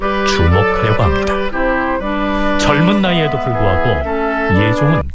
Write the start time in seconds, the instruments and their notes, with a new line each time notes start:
0.00 bassoon G3, clarinet G4, oboe B4, flute D5
0.50 bassoon F#3, oboe A4, clarinet A4
0.75 oboe B4
1.00 bassoon G3, clarinet G4, oboe C5
1.27 oboe B4
1.50 bassoon C3, clarinet E4, oboe G4, flute C5
1.99 bassoon G3, clarinet D4, oboe B4, flute D5
3.01 bassoon G#3, clarinet B3, flute E5
3.50 bassoon E3, oboe G#4
4.03 bassoon A3, clarinet C#4, oboe A4
4.53 bassoon B3, clarinet D4, flute D5
4.75 oboe G#4